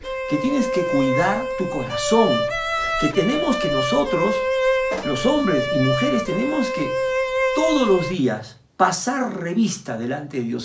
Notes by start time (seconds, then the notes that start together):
0.03 C5
1.89 D5
2.49 E5
3.14 D5
4.05 C5
5.02 D5
6.26 C5